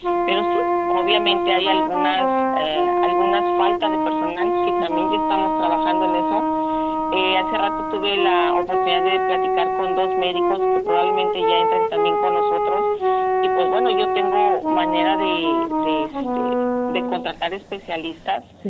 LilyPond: \new Staff \with { instrumentName = "saxophone" } { \time 4/4 \tempo 4 = 111 f'2. dis'8 d'8 | c'4 f'2 dis'4 | f'4 dis'2.~ | dis'2. f'4 |
fis'2. f'8 fis'8 | gis'4 a'4 gis'2 | fis'2. dis'4~ | dis'8 e'8 dis'8. cis'16 b2 | }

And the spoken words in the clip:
pero sí, obviamente hay algunas, eh, algunas faltas de personal, que también ya estamos trabajando en eso eh, hace rato tuve la oportunidad de platicar con dos médicos que probablemente ya entren también con nosotros y pues bueno, yo tengo manera de, de, este, de contratar especialistas